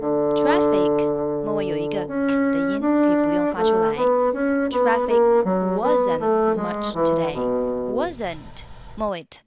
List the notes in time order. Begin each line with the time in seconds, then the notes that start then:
0.00 D3
2.07 C#4
2.80 D4
3.56 A3
3.95 B3
4.33 C#4
4.71 B3
5.08 A#3
5.44 F#3
5.81 B3
6.19 A3
6.56 G#3
6.93 E3
7.33 B2